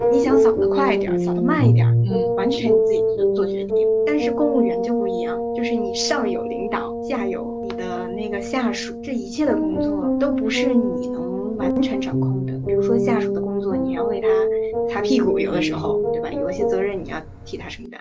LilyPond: \new Staff \with { instrumentName = "tuba" } { \time 4/4 \tempo 4 = 114 ais8 a8 g4 f4 ais,4 | ais4 a4 g4 a4 | ais1~ | ais1~ |
ais2 dis'8 d'8 c'4 | b2 c'4 c4 | g2 c'8 ais8 a4 | ais8 gis8 g8 dis8 gis8 ais8 cis'8 ais8 | }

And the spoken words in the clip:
你想扫得快一点，扫得慢一点，嗯，完全你自己做做决定。但是公务员就不一样，就是你上有领导，下有你的那个下属，这一切的工作都不是你能完全掌控的。比如说下属的工作，你要为他擦屁股，有的时候，对吧？有一些责任你要替他承担。